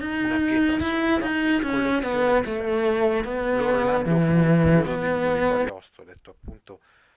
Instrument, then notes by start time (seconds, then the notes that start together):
cello
0.00 D#4
0.80 E4
1.21 D#4
1.62 C#4
2.02 B3
2.45 A3
3.24 B3
4.05 E3
4.85 B3